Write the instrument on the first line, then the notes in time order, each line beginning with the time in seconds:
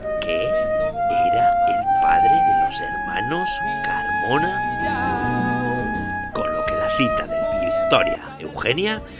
flute
0.00 D#5
0.91 F5
1.81 G5
2.69 G#5
6.32 D#5
7.27 E5